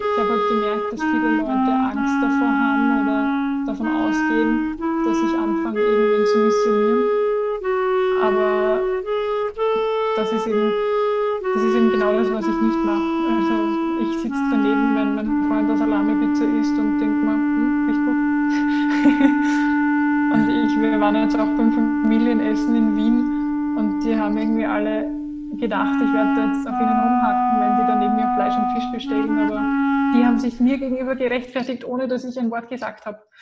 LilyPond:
\new Staff \with { instrumentName = "clarinet" } { \time 4/4 \tempo 4 = 63 gis'4 dis'8 c'8 cis'2 | dis'4 e'4 gis'2 | fis'4. gis'8 a'4 gis'4 | fis'4 e'2 cis'4 |
d'1~ | d'1~ | d'2. cis'4 | b2~ b8 cis'16 d'16 cis'4 | }